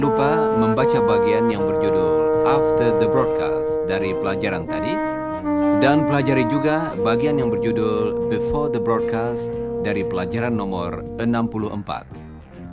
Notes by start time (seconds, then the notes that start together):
0.00 A3
0.77 A#3
1.55 D#3
4.66 D#4
5.42 D4
6.17 D#4
6.94 A#3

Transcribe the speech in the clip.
lupa membaca bagian yang berjudul After the Broadcast dari pelajaran tadi dan pelajari juga bagian yang berjudul Before the Broadcast dari pelajaran nomor 64.